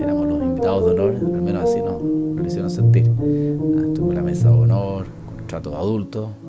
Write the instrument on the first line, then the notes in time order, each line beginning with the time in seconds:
tuba
0.00 D4
0.39 C4
0.58 A#3
0.79 A3
0.98 G3
1.20 F3
1.60 A#3
1.99 D#3
2.38 F3
2.78 A#2
3.18 D3
3.58 D#3
4.00 F3
4.39 A#2